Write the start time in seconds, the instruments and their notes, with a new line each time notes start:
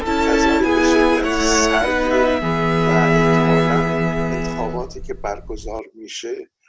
0.00 cello C#4, viola E4, violin A4 A5
0.63 cello B3, violin G#4 G#5
1.21 cello A3, violin C#5 F#5
1.81 cello B3, viola D#4, violin B4
2.10 violin E5
2.39 cello E3, viola B3, violin G#4